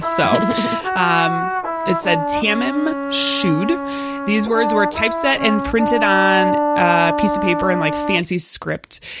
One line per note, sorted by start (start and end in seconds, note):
0.01 0.84 E4
0.84 1.64 F#4
1.64 2.03 E4
2.03 2.44 D4
2.44 4.49 C#4
4.52 4.93 D4
4.93 5.34 E4
5.35 5.76 C#4
5.76 8.22 D4